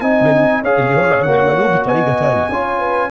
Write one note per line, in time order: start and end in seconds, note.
0.00 0.62 C4
0.00 0.64 D#4
0.00 0.62 D#5
0.00 0.62 G#5
0.62 1.25 C#4
0.62 1.26 G#4
0.62 1.86 C#5
0.62 1.22 F5
1.22 1.85 A#3
1.22 2.50 F#4
1.22 1.84 F#5
1.85 2.47 B3
1.85 2.51 D#5
1.85 3.10 G#5
2.49 3.10 C#4
2.49 3.10 F4
2.49 2.78 C#5
2.78 3.09 B4